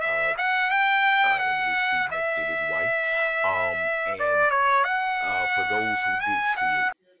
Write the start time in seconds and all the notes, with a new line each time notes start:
0.00 E5
0.37 F#5
0.70 G5
1.39 F#5
2.10 E5
4.18 D5
4.50 C#5
4.84 F#5
6.20 G#5
6.56 F#5